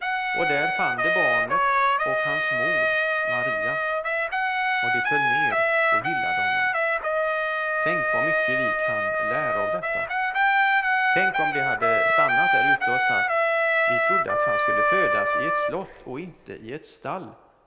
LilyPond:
\new Staff \with { instrumentName = "trumpet" } { \time 4/4 \tempo 4 = 122 fis''2 dis''4 cis''4 | dis''1~ | dis''16 e''8 fis''4. gis''4 e''8.~ | e''16 fis''4. e''8 dis''4.~ dis''16~ |
dis''1 | e''8 fis''8 g''4 fis''4 g''8 fis''8 | e''4 g''4 fis''4 e''4~ | e''4 d''2. | }